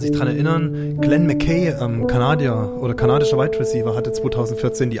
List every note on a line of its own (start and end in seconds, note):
0.00 0.97 D3
0.97 1.46 D4
1.46 1.95 C#4
2.00 2.97 B3
2.97 4.93 A3